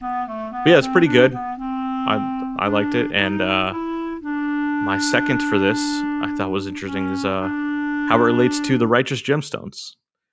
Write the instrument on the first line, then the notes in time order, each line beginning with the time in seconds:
clarinet
0.01 B3
0.27 A3
0.51 B3
0.79 C4
1.04 D4
1.30 B3
1.57 C4
2.62 D4
3.13 D#4
3.70 E4
4.21 D4
6.83 C#4
7.37 D4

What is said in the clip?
but yeah, it's pretty good. I I liked it, and uh, my second for this I thought was interesting is uh, how it relates to the Righteous Gemstones.